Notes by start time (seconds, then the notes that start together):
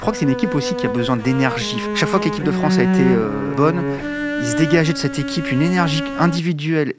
0.02 B3
1.19 A#3
1.59 G#3
2.42 F#3
3.20 C#3
4.00 D4
4.80 C#4